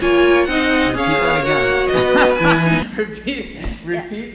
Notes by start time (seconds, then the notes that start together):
0.00 A#3 F4 C#5 G#5
0.44 C4 D#4 D#5 F#5
0.93 C#4 G#4 C#5 F5
1.18 B3
1.40 A#3 F#4 F#5
1.86 B3 B4 D#5
2.34 E3 E4 G#5
2.63 D#4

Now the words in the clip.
training. Repeat that again. repeat repeat yeah.